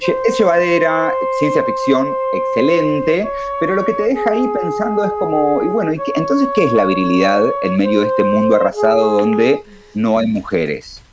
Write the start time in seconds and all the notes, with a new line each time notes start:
0.00 C5
3.21 C#5
4.09 G#4
5.95 C#5
7.82 C5
8.71 G#4